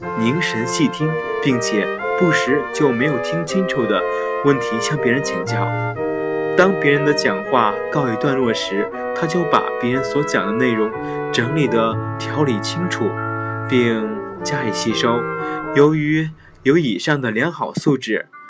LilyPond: <<
  \new Staff \with { instrumentName = "trumpet" } { \time 4/4 \tempo 4 = 121 c''2 d''4 dis''4 | f''4 d''2 dis''4~ | dis''4 d''4 dis''4 f''4 | dis''1~ |
dis''4 e''4 dis''2 | e''4 cis''4 b'2 | a'1~ | a'4 d''4 c''2 | }
  \new Staff \with { instrumentName = "horn" } { \time 4/4 a'2 ais'2 | c''4 ais'4 d''4 c''4~ | c''4 ais'2~ ais'8 gis'8 | g'2 ais'4 b'4~ |
b'4. ais'8 b'2~ | b'4 a'2 gis'4 | e'1~ | e'4 a'4 ais'4. a'8 | }
  \new Staff \with { instrumentName = "trombone" } { \time 4/4 f'2. g'4 | f'4. g'8 gis'4 g'4 | f'2 ais8 c'8 d'4 | ais2 dis'4 gis'4 |
fis'4 e'4 fis'2 | e'2 fis'4 e'8 d'8 | cis'1~ | cis'4 d'4 g'4 fis'8 dis'8 | }
  \new Staff \with { instrumentName = "tuba" } { \time 4/4 f2 ais8 a8 g4 | a4 ais4 b4 c'8 ais8 | a4 ais8 gis8 g4 ais,4 | dis2 g4 gis8 ais8 |
b4 cis'4 b4 a4 | gis4 a4 d4 e4 | a,1 | a8 g8 f4 e4 dis4 | }
>>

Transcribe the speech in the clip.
凝神细听，并且不时就没有听清楚的问题向别人请教。当别人的讲话告一段落时，他就把别人所讲的内容整理的条理清楚，并加以吸收。由于有以上的良好素质，